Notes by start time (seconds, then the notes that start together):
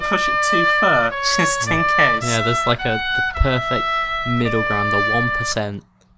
0.00 D5
1.10 C#5
1.66 D5
2.20 E5
2.78 F#5
3.34 E5
4.43 D5